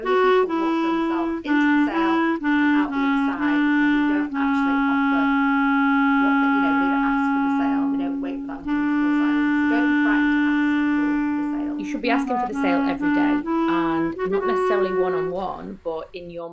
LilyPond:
\new Staff \with { instrumentName = "clarinet" } { \time 4/4 \tempo 4 = 125 fis'4 e'2 d'4 | e'4 d'4 cis'4 d'4~ | d'4 cis'2.~ | cis'1~ |
cis'2 d'2~ | d'1~ | d'4 cis'8 b8 cis'4 d'4 | e'4. fis'16 g'16 fis'2 | }